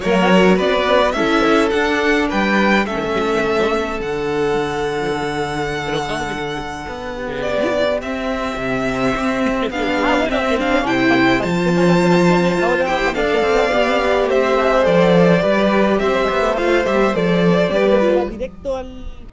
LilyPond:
<<
  \new Staff \with { instrumentName = "violin" } { \time 4/4 \tempo 4 = 105 cis''4 d''4 e''4 fis''4 | g''4 e''2 fis''4~ | fis''1~ | fis''4 d''4 e''2~ |
e''4 f''4 e''8 f''8 g''4 | a''2~ a''8 g''8 f''4~ | f''4 e''4 d''2 | e''4 f''8 e''8 d''2 | }
  \new Staff \with { instrumentName = "violin" } { \time 4/4 ais'4 b'4 a'2 | b'4 a'2.~ | a'1~ | a'8 g'2.~ g'8~ |
g'2. c''4~ | c''2. d''4~ | d''4 c''2 b'4 | c''2. b'4 | }
  \new Staff \with { instrumentName = "viola" } { \time 4/4 fis'2 e'4 d'4~ | d'4 cis'2 d'4~ | d'1~ | d'2 c'2~ |
c'4 d'4 c'8 d'8 e'4 | f'2~ f'8 g'8 a'4 | g'2 a'4 g'4~ | g'4 f'8 g'8 a'4 g'8 f'8 | }
  \new Staff \with { instrumentName = "cello" } { \time 4/4 fis4 b4 cis'4 d'4 | g4 a2 d4~ | d1 | b2 c'4 c4 |
c'4 b4 c'4 c4 | f2 f'8 e'8 d'8 c'8 | b4 c'4 f4 g4 | c'8 b8 a8 g8 f4 g4 | }
>>